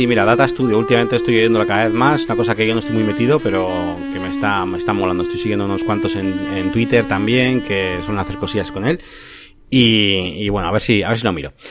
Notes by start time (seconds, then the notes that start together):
0.00 F4
0.61 G4
1.15 F4
1.72 E4
2.27 F4
2.56 E4
2.81 D4
3.39 E4
3.67 D4
3.96 C#4
4.54 F4
5.67 E4
6.20 D4
6.76 C#4
7.29 D4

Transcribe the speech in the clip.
Y mira, Data Studio, últimamente estoy oyéndolo cada vez más, una cosa que yo no estoy muy metido, pero que me está, me está molando. Estoy siguiendo unos cuantos en, en Twitter también, que suelen hacer cosillas con él. Y, bueno, a ver si, a ver si lo miro.